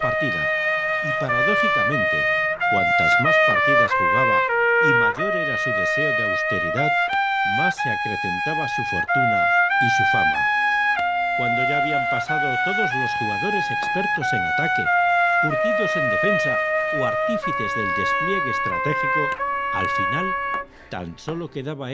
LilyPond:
\new Staff \with { instrumentName = "trumpet" } { \time 4/4 \tempo 4 = 93 dis''2 d''4 dis''4 | f''4 dis''8 d''8 c''4 ais'4 | dis''2~ dis''8 f''8 g''4 | gis''2 f''4 g''4 |
gis''4 f''2 fis''4 | gis''2 fis''4 f''4 | dis''2. cis''4~ | cis''4 c''4 cis''2 | }